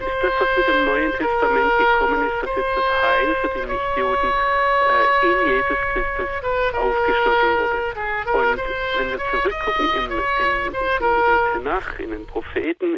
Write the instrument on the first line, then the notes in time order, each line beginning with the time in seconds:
oboe
0.00 C5
1.21 A#4
2.45 C5
3.67 C#5
6.42 B4
6.72 A#4
7.95 G#4
8.25 A#4
8.57 C5
9.18 C#5
9.50 D#5
10.09 C#5
10.73 C5
11.00 A#4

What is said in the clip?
ist das, was mit dem Neuen Testament gekommen ist, dass jetzt das Heil für die Nichtjuden äh, in Jesus Christus aufgeschlossen wurde. Und wenn wir zurückgucken im, im, im, im Tenach, in den Propheten,